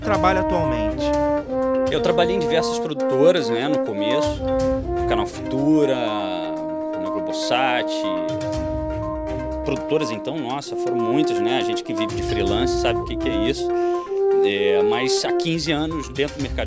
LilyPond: \new Staff \with { instrumentName = "horn" } { \time 4/4 \tempo 4 = 124 dis'2 d'4 c'4 | ais2 c'4 ais8 c'8 | d'4 c'4 f'4 dis'4~ | dis'1~ |
dis'1~ | dis'2 f'2~ | f'8 e'8 f'2 e'4 | f'4 g'4 gis'4 g'8 f'8 | }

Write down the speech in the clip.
trabalha atualmente? Eu trabalhei em diversas produtoras, né, no começo. Canal Futura, na Globosat. Produtoras, então, nossa, foram muitas, né? A gente que vive de freelance sabe o que, que é isso. É, mas há 15 anos dentro do mercado